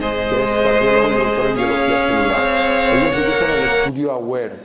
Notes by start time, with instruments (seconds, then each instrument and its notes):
0.00 cello G#3, viola G#4, violin C5 D#5
1.55 cello C#4, violin C#5 F5
2.33 cello C4
3.12 cello A#3, viola A#4, violin F#5